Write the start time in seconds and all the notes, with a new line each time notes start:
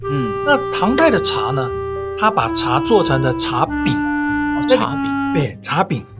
0.02 G4
2.43 E4
3.66 D4
4.85 C#4